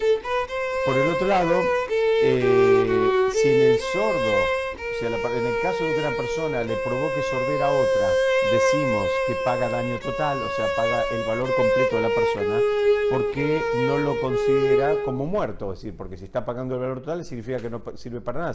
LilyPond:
\new Staff \with { instrumentName = "violin" } { \time 4/4 \tempo 4 = 126 a'8 b'8 c''2 b'4 | a'4 g'4 fis'4 a'4 | c''2 ais'2~ | ais'2 c''2~ |
c''1~ | c''4 cis''2. | c''4 ais'4 gis'2 | ais'2 gis'2 | }